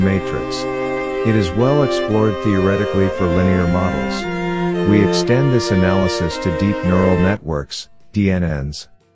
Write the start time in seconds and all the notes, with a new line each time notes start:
0.00 C3 D#4 G4 C5
1.05 C4
1.58 F4 D5
2.09 G4 C5 D#5
2.64 A#3
3.14 A3 C4 F5
3.70 G3
4.20 F3 F4 A#4
4.73 A4 D#5
5.26 A#3 A#4 D5
6.29 C4 D#4 C5
6.84 A4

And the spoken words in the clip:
matrix. It is well explored theoretically for linear models. We extend this analysis to deep neural networks, DNNs.